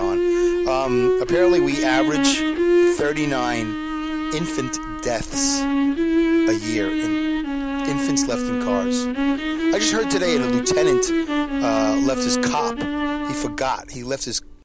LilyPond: \new Staff \with { instrumentName = "viola" } { \time 4/4 \tempo 4 = 141 f'2 fis'4 f'4 | dis'4 cis'8 dis'8 f'4 dis'4~ | dis'1~ | dis'8 cis'4. e'4. dis'8~ |
dis'4. cis'2 b8~ | b4. cis'8 dis'8 e'8 dis'8 cis'8 | b4 fis'4 e'8 d'8 cis'4~ | cis'8 b4 ais8 d'2 | }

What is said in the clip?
on. Um, apparently, we average 39 infant deaths a year in infants left in cars. I just heard today, and a lieutenant uh, left his cop. He forgot. He left his